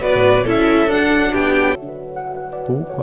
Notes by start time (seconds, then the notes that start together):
0.00 B3 F#4 B4 D5
0.44 C#4 E4 A4 E5
0.86 D4 F#5
1.31 B3 G4 G5